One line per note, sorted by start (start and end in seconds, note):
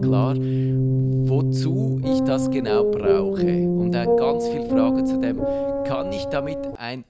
0.00 2.02 C3
2.03 2.65 C4
2.65 2.99 G#3
3.03 3.36 G3
3.36 4.03 F3
4.03 4.68 A#3
4.68 5.36 C4
5.37 6.72 C#4